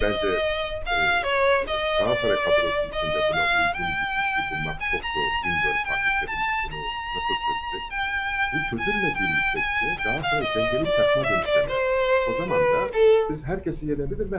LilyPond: \new Staff \with { instrumentName = "violin" } { \time 4/4 \tempo 4 = 144 dis''2 f''4 cis''4 | dis''4 d''2 dis''4 | f''4 g''2~ g''8 gis''8 | ais''4 gis''4 g''4 a''4 |
ais''2. g''4~ | g''4 gis''4 g''4 gis''4 | g''8 f''8 dis''4 d''4 e''8 d''8 | c''2 b'4 a'4 | }